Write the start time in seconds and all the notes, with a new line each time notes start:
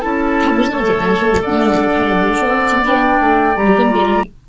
0.00 C#4 E4 A4 A5
0.70 A3 A4 C#5
1.42 D4 D5 F#5
2.47 C4
2.82 B3 D4 G5
3.20 A3
3.55 G3 G4 A#5
3.89 F4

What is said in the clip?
它不是那么简单，说我快乐或不快乐。比如说今天我跟别人。